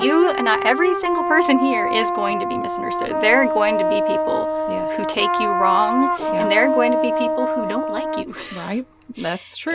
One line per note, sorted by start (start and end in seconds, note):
0.00 1.03 G4
1.03 3.09 F4
3.09 5.16 D#4
5.17 6.20 F4
6.20 8.27 D#4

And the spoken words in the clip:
you and I, every single person here is going to be misunderstood. There are going to be people Yes. who take you wrong, Yeah. and there are going to be people who don't like you. right. That's true.